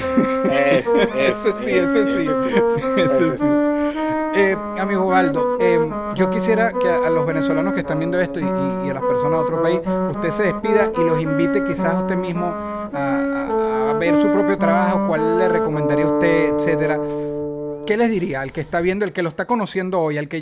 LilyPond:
\new Staff \with { instrumentName = "bassoon" } { \time 4/4 \tempo 4 = 107 c'4. ais8 gis4 cis'4 | c'8 ais8 c'4 d'4 dis'4 | gis4 cis'8 b8 ais8 gis8 fis4 | b4 cis'4 cis4 fis4 |
b4 e8 fis8 gis4 a8 b8 | cis'4 fis4 gis4 cis'4 | a4 d'4 g4 a4 | d1 | }